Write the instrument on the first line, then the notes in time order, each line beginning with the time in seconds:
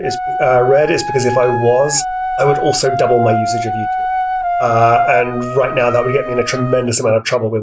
flute
0.00 F#5
0.79 G#5
1.97 F#5
2.83 F5
3.64 F#5
4.43 F5
5.21 D#5